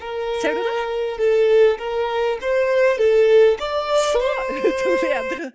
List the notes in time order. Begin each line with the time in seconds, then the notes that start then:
0.00 A#4
1.17 A4
1.78 A#4
2.41 C5
2.97 A4
3.58 D5
4.19 C5